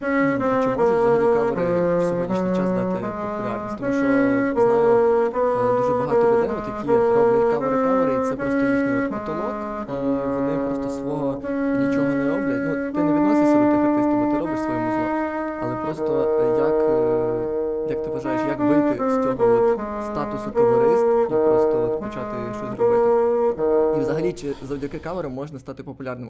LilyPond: \new Staff \with { instrumentName = "bassoon" } { \time 4/4 \tempo 4 = 79 cis'8 c'8 ais4 f4 fis4 | gis4 cis'4 ais4 b4 | ais8 gis8 ais4 c'4 cis'4 | gis4 cis2 cis'4~ |
cis'4 d'2 dis'4~ | dis'4 dis2. | dis'8 d'8 c'8 ais8 gis4 ais4 | dis4 gis4 ais4 dis4 | }